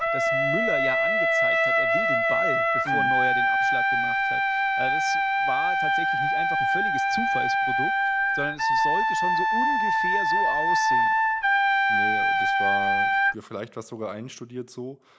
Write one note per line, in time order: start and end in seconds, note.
0.00 2.86 E5
2.86 8.57 G5
8.58 11.42 A5
11.42 13.32 G5